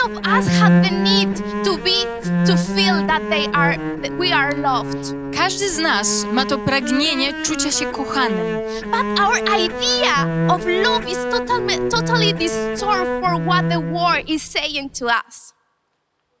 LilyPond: \new Staff \with { instrumentName = "cello" } { \time 4/4 \tempo 4 = 136 gis8 g8 f4 g4 gis4 | ais4 f4 g4 gis4 | e8 dis8 cis2.~ | cis4 gis2~ gis8 d'8 |
e'8 dis'8 cis'8 b8 a2 | gis4 a4 b4 e4 | a4 b4 b,4 e4 | a4 b4 e2 | }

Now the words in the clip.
of us have the need to be to feel that they are that we are loved. Każdy z nas ma to pragnienie czucia się kochanym. But our idea of love is totally totally distorted for what the world is saying to us.